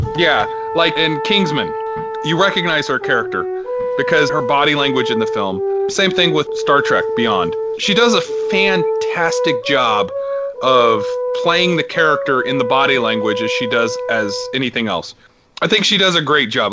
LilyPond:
\new Staff \with { instrumentName = "horn" } { \time 4/4 \tempo 4 = 131 a'1~ | a'2~ a'8 g'8 fis'4 | b'2 a'2 | g'4 fis'4 a'2~ |
a'4 b'4 a'2 | b'4 cis''8 b'8 cis''4 b'4~ | b'2 cis''4 b'4~ | b'1 | }